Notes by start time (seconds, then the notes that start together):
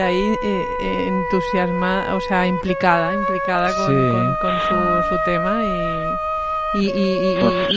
0.00 B4
2.66 C#5
3.51 D#5
6.85 C#5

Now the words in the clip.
ahí eh, eh, entusiasmada, o sea, implicada, implicada con, Sí. con, con su, su tema y, y, y, y-